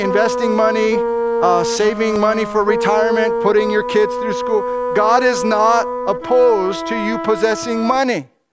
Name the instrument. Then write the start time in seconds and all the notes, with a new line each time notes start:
bassoon
0.00 B3
0.90 A#3
1.79 G#3
2.65 A#3
3.55 B3
6.20 E4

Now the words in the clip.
investing money, uh, saving money for retirement, putting your kids through school. God is not opposed to you possessing money.